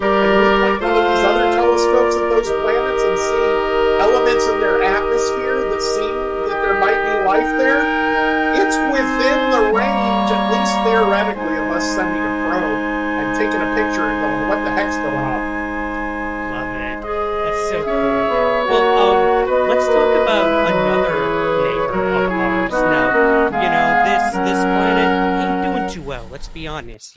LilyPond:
<<
  \new Staff \with { instrumentName = "flute" } { \time 4/4 \tempo 4 = 74 d''4 f''4 d''4 dis''4~ | dis''1~ | dis''4 g''2 gis''4 | ais''2 gis''2~ |
gis''1~ | gis''4 dis''4 e''4 fis''4 | dis''4 e''8 dis''8 cis''2 | dis''4 f''4 fis''2 | }
  \new Staff \with { instrumentName = "oboe" } { \time 4/4 ais'4 c''4 ais'2~ | ais'1 | g'4 ais'2 c''4 | cis''2 c''2~ |
c''1~ | c''2 cis''2 | b'2. ais'8 gis'8 | fis'4 gis'4 ais'2 | }
  \new Staff \with { instrumentName = "clarinet" } { \time 4/4 g'4 f'2 g'4~ | g'1~ | g'4 dis'2. | ais2 dis'2~ |
dis'1~ | dis'4 gis'2 fis'4~ | fis'4 e'8 fis'8 gis'4 fis'8 e'8 | dis'8 cis'8 b4 cis'2 | }
  \new Staff \with { instrumentName = "bassoon" } { \time 4/4 g4 a4 ais4 dis4~ | dis1~ | dis2 dis'4 c'4 | g2 gis2~ |
gis1~ | gis2 cis'8 b8 ais4 | b8 ais8 gis8 fis8 e4 fis4 | b8 ais8 gis4 fis2 | }
>>